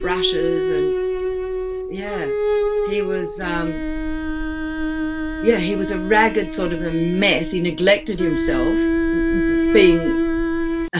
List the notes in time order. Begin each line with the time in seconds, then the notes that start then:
0.00 F#4
2.05 G#4
3.40 D#4
8.18 E4